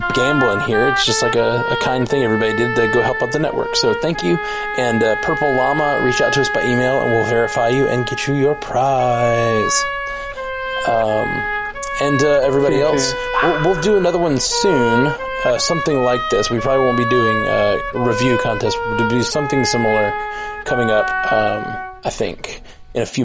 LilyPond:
\new Staff \with { instrumentName = "oboe" } { \time 4/4 \tempo 4 = 87 f'4 g'8 a'8 ais'4 a'4~ | a'4 ais'4 gis'2~ | gis'1~ | gis'4 cis''2 c''4 |
gis'4 cis''4 b'2~ | b'4 ais'4 c''8 cis''8 dis''4 | cis''2 b'4 ais'4 | gis'2 fis'2 | }